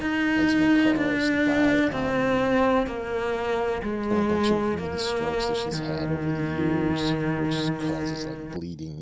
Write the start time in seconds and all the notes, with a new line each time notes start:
0.00 D#4
0.96 D4
1.92 C4
2.86 A#3
3.82 G#3
4.77 A#3
5.71 D#3